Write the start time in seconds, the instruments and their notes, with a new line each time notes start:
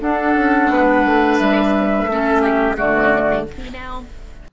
0.00 bassoon D4, clarinet D4, oboe A4, flute F#5
0.35 bassoon C#4
0.68 bassoon B3, oboe B4
1.05 bassoon A3
1.37 bassoon G3, flute E5
2.05 bassoon A3, clarinet C#4
2.11 oboe A4
2.41 oboe G4
2.75 bassoon D3, clarinet A3, oboe F#4, flute D5